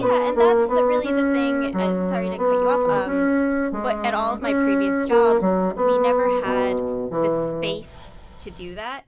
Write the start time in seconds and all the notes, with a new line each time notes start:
0.00 B3
0.35 A#3
0.68 B3
1.03 C#4
1.73 F#3
2.37 B3
3.05 C#4
3.72 G#3
4.41 C#4
5.09 A#3
5.40 F#3
5.75 B3
6.42 B2
7.10 E3